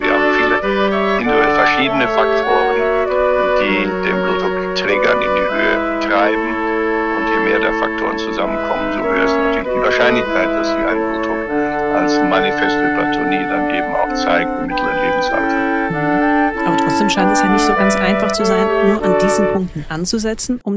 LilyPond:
<<
  \new Staff \with { instrumentName = "flute" } { \time 4/4 \tempo 4 = 98 d''4. e''8 fis''4 e''4 | fis''8 e''8 d''4 cis''2 | d''4 e''4 cis''2~ | cis''4.~ cis''16 e''2 dis''16~ |
dis''8. e''4 cis''4 fis''4~ fis''16~ | fis''1 | g''2 fis''8 g''8 a''4 | g''8 fis''8 e''2 d''4 | }
  \new Staff \with { instrumentName = "oboe" } { \time 4/4 a'4 b'8 cis''8 d''4 cis''4~ | cis''4 b'4 ais'2 | b'2 a'2~ | a'4.~ a'16 b'4 cis''4 b'16~ |
b'4.~ b'16 a'2~ a'16~ | a'1 | b'4 a'2. | d''2 cis''4 a'4 | }
  \new Staff \with { instrumentName = "clarinet" } { \time 4/4 fis'4 g'4 a'4. g'8 | fis'1~ | fis'4 e'2.~ | e'2~ e'16 dis'8 cis'4 fis'16~ |
fis'8. e'2 d'4~ d'16~ | d'1~ | d'4 e'4 d'4 e'4 | d'4 b'4 a'8 g'8 fis'4 | }
  \new Staff \with { instrumentName = "bassoon" } { \time 4/4 d'4 g4 d4 a4 | ais4 b4 fis2 | b4 gis4 a2~ | a4.~ a16 gis4 ais4 b16~ |
b16 a8 gis4 a4 d4~ d16~ | d2 d'4 c'4 | b4 cis'4 d'4 cis'4 | b8 a8 g4 a4 d4 | }
>>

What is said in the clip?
wir haben viele individuell verschiedene Faktoren, die den Blutdruck triggern, in die Höhe treiben. Und je mehr der Faktoren zusammenkommen, so höher ist natürlich die Wahrscheinlichkeit, dass sie einen Blutdruck als manifeste Hypertonie dann eben auch zeigt im mittleren Lebensalter. Mhm. Aber trotzdem scheint es ja nicht so ganz einfach zu sein, nur an diesen Punkten anzusetzen, um